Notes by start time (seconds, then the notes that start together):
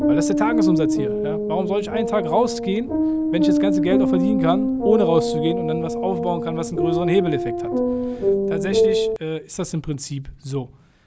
0.00 D4
0.47 D#4
0.95 G#3
1.90 A#3
2.89 D#4
3.38 D4
3.89 C4
4.79 A#3
6.77 F4
7.72 B3
8.21 G3
8.71 A3